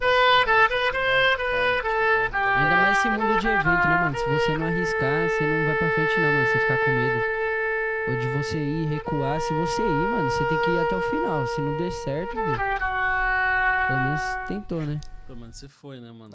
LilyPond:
\new Staff \with { instrumentName = "oboe" } { \time 4/4 \tempo 4 = 131 b'4 a'8 b'8 c''4 b'4 | a'4 g'2 a'8 g'8 | f'4 ais'4 a'2~ | a'1~ |
a'2.~ a'8. ais'16~ | ais'1~ | ais'2. a'8 g'8 | fis'1 | }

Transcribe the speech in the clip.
Nossa semana. Eu só falei, mano, vamos, tio, vamos. bagulho Ainda mais esse certo. mundo de evento, né, mano? Se você não arriscar, você não vai pra frente, não, mano. Você ficar com medo. Ou de você ir recuar. Se você ir, mano, você tem que ir até o final. Se não der certo, vi. Pelo menos tentou, né? Pelo menos você foi, né, mano?